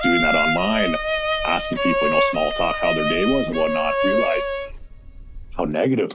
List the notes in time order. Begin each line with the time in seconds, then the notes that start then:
0.00 F5
0.57 D#5
1.75 C#5
2.34 D#5
3.53 C#5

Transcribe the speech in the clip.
doing that online, asking people, you know, small talk, how their day was and whatnot, realized how negative